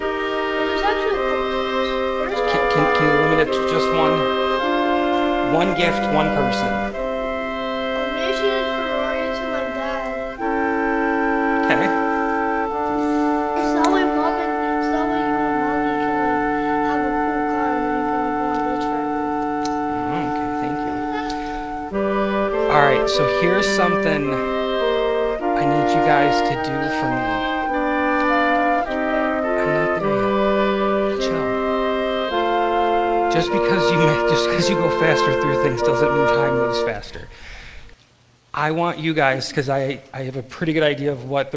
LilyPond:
<<
  \new Staff \with { instrumentName = "flute" } { \time 4/4 \tempo 4 = 52 dis''2 f''4 dis''4 | f''2 e''2~ | e''4 g''2 fis''4~ | fis''1~ |
fis''2. d''4~ | d''4 dis''4 f''4 g''4~ | g''8 f''8 dis''4 d''4 dis''4 | f''4 d''4 c''4 d''4 | }
  \new Staff \with { instrumentName = "oboe" } { \time 4/4 ais'4 c''4 d''4 c''4~ | c''4 b'4 c''2~ | c''4 a'2.~ | a'1~ |
a'2. b'8 c''8 | d''4 c''4 ais'4. c''8 | d''4 g'8 a'8 b'4 c''4~ | c''4 ais'4 c''4 ais'4 | }
  \new Staff \with { instrumentName = "clarinet" } { \time 4/4 g'2 gis'4 g'4 | f'4 g'2.~ | g'4 e'2 d'4~ | d'1~ |
d'2. g'4~ | g'2 f'4 dis'4 | d'4 dis'8 f'8 g'2 | f'1 | }
  \new Staff \with { instrumentName = "bassoon" } { \time 4/4 dis'4 c'4 b4 c'4 | d'4 g4 c'2~ | c'4 cis'2 d'4~ | d'4 d2.~ |
d2. g8 a8 | b8 g8 c'8 ais8 d'4 dis'4 | b4 c'4 g4 c'4 | a4 ais4 a4 ais4 | }
>>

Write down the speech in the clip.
well, there's actually a couple things. First, I Can, would can, buy. can you limit it to just one? One gift, one person. a Mission Ferrari to my dad. Okay. So that way, mom and so that way you and mommy can like have a cool car, and then you can like go on dates forever. Oh, okay, thank you. All right, so here's something I need you guys to do for me. The Lord's Prayer. I'm not there yet. Okay. Chill. Just because you make, just because you go faster through things doesn't mean time moves faster. I want you guys, because I, I have a pretty good idea of what the